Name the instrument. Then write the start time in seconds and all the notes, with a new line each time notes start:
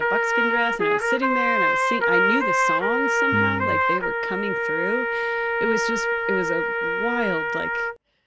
trumpet
0.00 A#4
0.79 G#4
1.00 A#4
1.21 C5
2.00 A#4
2.40 C5
2.81 A#4
3.59 C5
4.01 A#4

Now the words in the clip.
a buckskin dress and I was sitting there and I was singing. I knew the songs somehow, mm. like they were coming through. It was just, it was a wild, like